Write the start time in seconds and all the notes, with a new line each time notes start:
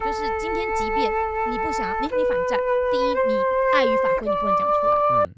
0.00 A4
2.11 B4
3.14 C5
4.25 D5